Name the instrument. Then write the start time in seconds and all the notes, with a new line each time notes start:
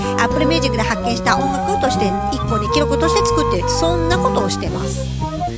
bassoon
0.00 B3
0.92 F#3
1.80 G#3
2.67 A#3
3.59 B3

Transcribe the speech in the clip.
Apple Music で発見した音楽として1個ね記録として作ってそんなことをしてます。